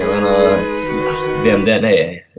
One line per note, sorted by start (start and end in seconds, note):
0.00 0.83 G#3
0.00 1.67 D#4
0.00 0.82 G#4
0.00 1.67 B4
0.83 1.67 D#3
0.83 1.67 F#4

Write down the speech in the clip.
Jag menar, ja, vem den är.